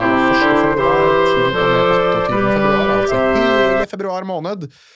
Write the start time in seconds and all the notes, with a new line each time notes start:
0.00 C3 E4 G4 C5
0.39 D3
0.76 E3 G4 C5
1.51 F3 A4 D5
2.29 G3 G4 B4
3.07 C3 C5 E5